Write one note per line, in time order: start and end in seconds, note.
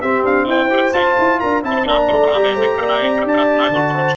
0.00 0.23 C4
0.00 0.70 C4
0.00 0.46 G4
0.00 0.23 E5
0.23 0.46 D4
0.23 0.48 F5
0.46 0.92 E4
0.46 1.40 C5
0.46 0.93 G5
0.70 0.93 G4
0.93 1.16 F4
0.93 1.62 F4
0.93 1.39 A5
1.18 1.41 E4
1.39 1.63 D4
1.39 1.63 A#4
1.39 1.62 A#5
1.62 1.86 C4
1.62 1.84 E4
1.62 1.87 C5
1.62 1.87 A5
1.84 2.09 A#3
1.84 2.30 D4
1.84 2.54 D5
1.84 3.26 A#5
2.11 2.33 A3
2.33 2.55 G3
2.33 3.72 G4
2.54 2.78 A3
2.54 2.77 C5
2.78 3.01 A#3
2.78 3.95 D5
3.01 3.24 C4
3.24 3.69 D4
3.24 4.15 A5
3.69 4.15 D3
3.69 4.15 F#4
3.95 4.15 C5